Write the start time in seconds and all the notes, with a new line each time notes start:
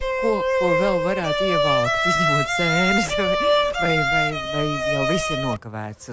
0.01 C5
1.23 D5
1.84 E5
2.45 F5
3.09 D5
3.74 F5
4.31 D#5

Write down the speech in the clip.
ko, ko vēl varētu ievākt, izņemot sēnes, vai, vai, vai, vai jau viss ir nokavēts?